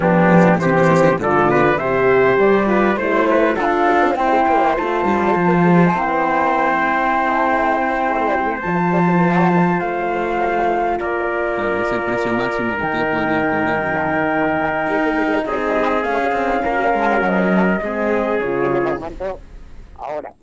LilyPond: <<
  \new Staff \with { instrumentName = "flute" } { \time 4/4 \tempo 4 = 101 g'4 c''4 d''4 e''4 | d''4 c''4 f''4 g''4 | a''2 g''2~ | g''2~ g''8 a''4.~ |
a''8 f''2 d''4.~ | d''4. g''2~ g''8~ | g''2 dis''4 f''4~ | f''4 dis''2 cis''4 | }
  \new Staff \with { instrumentName = "trumpet" } { \time 4/4 d'4 g'4 a'8 b'8 c''4~ | c''8 b'8 c''8 b'8 a'4 c''4~ | c''1~ | c''1~ |
c''2~ c''8 ais'4.~ | ais'1~ | ais'2 gis'2 | ais'2 gis'2 | }
  \new Staff \with { instrumentName = "horn" } { \time 4/4 b4 c'4 f'4 g'4~ | g'8 f'8 e'4 f'4 e'4 | f'2 e'2~ | e'2~ e'8 f'4.~ |
f'1~ | f'4. dis'2~ dis'8~ | dis'2. cis'4~ | cis'2 c'4 f'4 | }
  \new Staff \with { instrumentName = "cello" } { \time 4/4 f4 e4 d4 c4 | g4 a4 d'4 c'8 ais8 | a8 g8 f4 c'2~ | c'2~ c'8 f4.~ |
f8 a2 ais4.~ | ais4. dis2~ dis8~ | dis4 dis'4 c'4 cis'8 c'8 | ais8 gis8 fis4 gis4 cis4 | }
>>